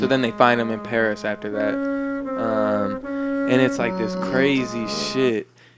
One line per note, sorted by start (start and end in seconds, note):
0.00 1.51 G#3
1.51 2.24 C#4
2.24 3.00 C4
3.02 3.78 C#4
3.78 4.54 F#3
4.55 5.31 G#3